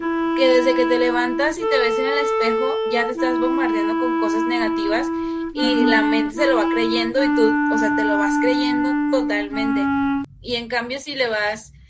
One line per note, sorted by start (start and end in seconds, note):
0.00 1.56 E4
1.58 3.14 A4
3.14 5.51 E4
5.52 6.31 D4
6.34 7.13 E4
7.13 9.48 D4
9.48 10.25 C#4